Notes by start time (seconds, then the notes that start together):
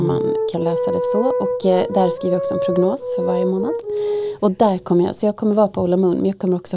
0.00 A4
0.53 B4
1.62 A#4
1.88 B4
2.15 C#5
2.98 B4
3.56 A#4
3.82 G#4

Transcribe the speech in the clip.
om man kan läsa det så. Och eh, där skriver jag också en prognos för varje månad. Och där kommer jag, så jag kommer vara på Ola Moon men jag kommer också